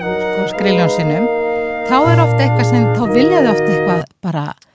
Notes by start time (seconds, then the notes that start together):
0.00 F#3 D#4 A#4 F#5
0.52 G#3 B4 F5
1.01 A#3 A#4
2.00 A#2 D4
2.51 G#4
3.01 D#3 A#3 F#4 D#5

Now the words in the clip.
sko, skriljónsinnum, þá er ofta eitthvað sem, þá viljaði ofta eitthvað bara